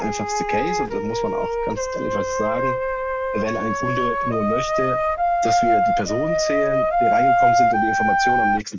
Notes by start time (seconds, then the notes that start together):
0.00 G#4
0.89 A#4
1.75 C5
3.45 C#5
4.31 D#5
5.16 F5
6.05 D#5
6.90 F5
7.73 G5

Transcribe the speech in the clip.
einfachste Case und da muss man auch ganz ehrlich was sagen. wenn ein Kunde nur möchte, dass wir die Personen zählen, die reingekommen sind und die Informationen am nächsten